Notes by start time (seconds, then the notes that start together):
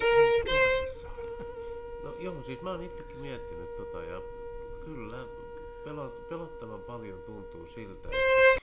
0.00 A#4
0.47 C5
0.92 A#4
8.12 C5